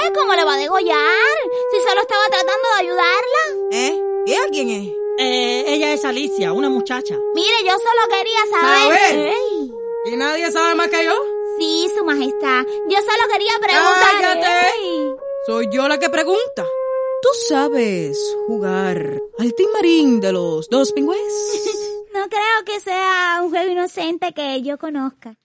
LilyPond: \new Staff \with { instrumentName = "horn" } { \time 4/4 \tempo 4 = 87 g'4 a'4 b'4 c''4 | b'4 g'2 gis'4~ | gis'4 g'4 gis'4 ais'4 | gis'2 ais'4 gis'4~ |
gis'1~ | gis'4 ais'8 c''8 cis''2 | c''4 ais'4 gis'2 | ais'2 gis'2 | }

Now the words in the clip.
¿cómo le va a degollar? Si solo estaba tratando de ayudarla. ¿Eh? ¿Y ella quién es? Eh, ella es Alicia, una muchacha. Mire, yo solo quería saber. ¿Saber? Ey. ¿Y nadie sabe más que yo? Sí, su majestad. Yo solo quería preguntar. Soy yo la que pregunta. ¿Tú sabes jugar al Team Marín de los dos pingües? No creo que sea un juego inocente que yo conozca.